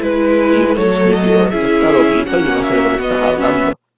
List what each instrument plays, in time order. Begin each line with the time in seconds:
0.00 cello G#3, viola E4, violin B4
0.75 cello F#3, viola A3, violin A4 C#5
1.12 violin D#5
1.50 cello C#4, viola E4, violin G#4 E5
2.25 cello A#3, viola C#4, violin F#4 F#5
2.62 violin E5
2.98 viola B3, cello B3, violin D#5
3.36 viola C#4, violin E5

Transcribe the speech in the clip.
Y Will Smith dijo, esto está loquito, yo no sé de qué te estás hablando.